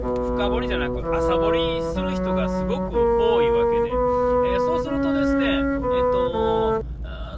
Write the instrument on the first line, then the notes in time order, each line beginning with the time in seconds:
bassoon
0.00 B2
1.01 E3
1.94 F#3
2.92 A#3
3.88 B3
4.84 C#4
5.81 B3
6.32 A3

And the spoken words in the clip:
深掘りじゃなく朝掘りする人がすごく多いわけで、えー、そうするとですね、えっ、と、